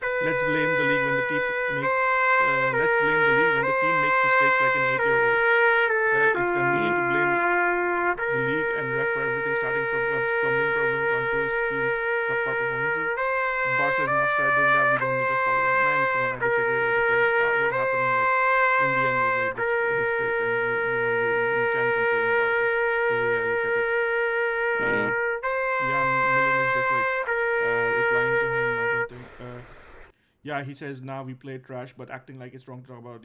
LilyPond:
\new Staff \with { instrumentName = "trumpet" } { \time 4/4 \tempo 4 = 66 b'2 c''4 ais'4 | c''4. ais'4 a'8 f'4~ | f'4 ais'2.~ | ais'2~ ais'8 c''4 d''8~ |
d''8 c''4. ais'4. c''8~ | c''4. ais'2~ ais'8~ | ais'1 | c''2 ais'2 | }